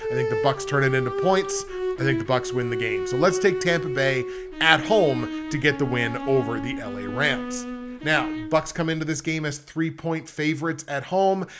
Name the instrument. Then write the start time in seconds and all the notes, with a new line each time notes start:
viola
0.00 A4
0.54 G4
1.68 F#4
1.97 E4
2.25 F#4
4.51 D#4
5.67 C#4
6.84 B3
8.00 D#4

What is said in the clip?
I think the Bucks turn it into points. I think the Bucks win the game. So let's take Tampa Bay at home to get the win over the LA Rams. Now, Bucks come into this game as three-point favorites at home.